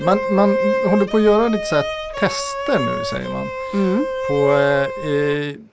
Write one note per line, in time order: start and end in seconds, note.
0.00 1.07 C5
1.07 2.13 D#5
2.13 3.20 C#5
3.22 5.36 C5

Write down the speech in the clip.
Man, man håller på att göra lite så här tester nu säger man. På, eh, eh,